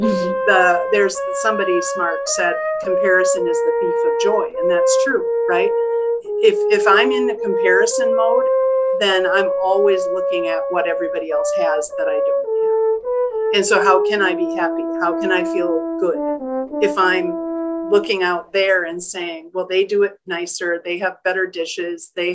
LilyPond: \new Staff \with { instrumentName = "horn" } { \time 4/4 \tempo 4 = 106 c''2 cis''2 | dis''4 cis''4 ais'2 | c''4 ais'2 gis'4~ | gis'4 ais'4 c''2 |
cis''1 | d''4 cis''4 a'4 b'8 a'8 | gis'4 e'2.~ | e'8 d'8 c'8 d'8 e'2 | }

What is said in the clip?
mm-hmm. the there's somebody smart said comparison is the thief of joy, and that's true, right? If if I'm in the comparison mode then I'm always looking at what everybody else has that I don't have. And so, how can I be happy? How can I feel good if I'm looking out there and saying, well, they do it nicer, they have better dishes, they